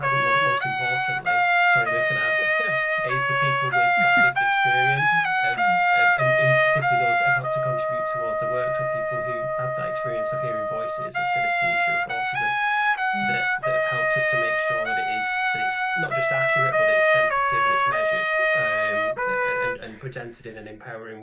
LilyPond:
\new Staff \with { instrumentName = "trumpet" } { \time 4/4 \tempo 4 = 97 cis''4 fis''4 f''4 dis''4~ | dis''4 cis''4 f''4 g''4 | gis''8 fis''8 f''4 dis''4 f''4 | dis''1~ |
dis''2 f''4. fis''8 | gis''4 fis''4 dis''2 | fis''2 e''4 dis''4 | cis''4 dis''2 b'4 | }